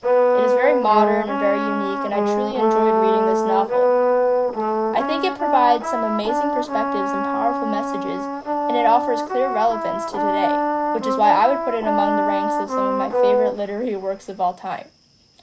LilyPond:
\new Staff \with { instrumentName = "trombone" } { \time 4/4 \tempo 4 = 142 b2 gis4 cis'4~ | cis'4 gis4 a2~ | a8. b2 a4 cis'16~ | cis'8. d'4 e'4 d'4 cis'16~ |
cis'1 | d'2 fis'4 e'4 | d'2 c'8 d'8 e'4 | d'2 c'4 b4 | }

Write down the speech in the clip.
It is very modern and very unique, and I truly enjoyed reading this novel. I think it provides some amazing perspectives and powerful messages, and it offers clear relevance to today, which is why I would put it among the ranks of some of my favorite literary works of all time.